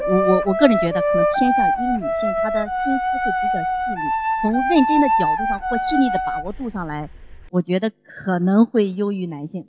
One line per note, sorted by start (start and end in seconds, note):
0.00 0.44 D5
0.45 0.89 E5
0.90 1.33 D5
1.33 1.75 G5
1.75 1.97 F#5
2.00 2.64 E5
2.64 3.95 F#5
3.95 4.50 A5
4.52 4.73 G5
4.73 5.37 A5
5.37 5.59 G5
5.59 6.47 F#5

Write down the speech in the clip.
我我我个人觉得可能偏向于因为女性她的心思会比较细腻，从认真的角度上或细腻的把握度上来，我觉得可能会优于男性。